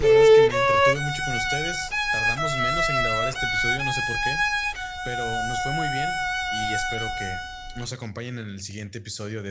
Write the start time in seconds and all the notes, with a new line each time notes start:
0.02 A4
0.50 C#5
0.95 F#5
1.90 G#5
2.36 E5
3.34 F#5
3.78 G#5
4.75 F#5